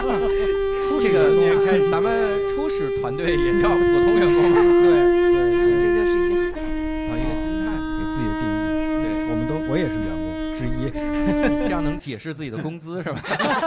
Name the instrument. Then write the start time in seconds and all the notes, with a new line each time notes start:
viola
0.00 G4
3.23 F4
6.55 D#4
10.92 D4